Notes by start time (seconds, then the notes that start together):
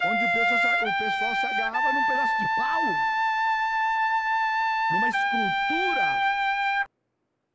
0.00 F5
0.84 G5
1.73 A5
5.12 G5